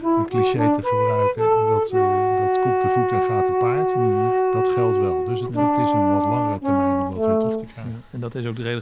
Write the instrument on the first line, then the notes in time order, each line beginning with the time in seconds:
saxophone
0.00 E4
0.28 F#4
0.55 D4
0.82 B4
1.35 A4
1.87 F#4
5.51 D4
6.58 C#4
7.12 A3